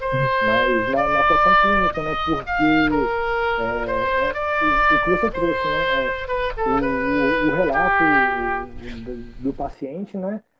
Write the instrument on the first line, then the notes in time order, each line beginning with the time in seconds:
oboe
0.00 C5
0.96 D5
1.93 D#5
2.46 F5
2.90 A#4
3.87 C5
4.33 D5
5.33 C5
6.27 B4
6.57 A4
6.81 B4
7.72 G4